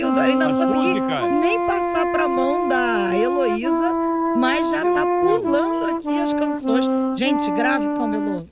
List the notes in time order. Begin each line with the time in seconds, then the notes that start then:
0.00 C4
1.18 F4
3.59 E4
4.79 F4
5.39 E4
6.01 D4
6.59 C4
7.20 D4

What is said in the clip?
Eu ainda As não consegui músicas. nem passar para a mão da Heloísa, mas já Meu tá pulando Deus. aqui as canções. Gente, grave, então, Belo.